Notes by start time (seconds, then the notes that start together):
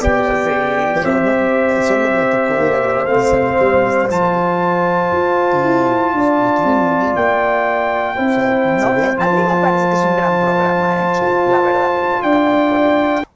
0.00 B3 G4 D5 G5
1.02 C4 C5 E5
2.56 A#3
3.06 A3 C4 F5
3.59 G3
4.09 F3 F4 A5
5.11 F4
5.62 E4
6.12 D4 D5
6.63 C4
7.15 A#3 G5
8.15 C4 E4 C5
9.16 F3 F4 A5
11.20 F4
12.22 D4 D5 G5